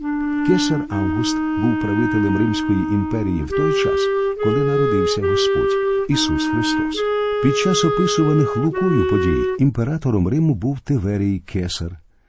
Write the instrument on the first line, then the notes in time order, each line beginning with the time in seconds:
clarinet
0.00 D4
0.87 D#4
3.49 G4
4.36 G#4
5.19 G4
6.08 D#4
6.94 G#4
8.71 F#4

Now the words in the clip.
Кесар Август був правителем Римської імперії в той час, коли народився Господь Ісус Христос. Під час описуваних Лукою подій імператором Риму був Тиверій Кесар.